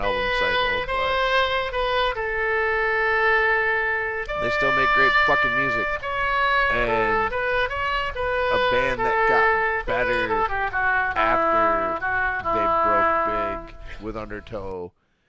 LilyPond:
\new Staff \with { instrumentName = "oboe" } { \time 4/4 \tempo 4 = 140 b'2 c''2 | b'4 a'2.~ | a'2 d''2~ | d''2 cis''2 |
a'4 b'4 cis''4 b'4~ | b'4 a'2 b'4 | a'8 g'8 fis'4 e'2 | fis'4 e'2. | }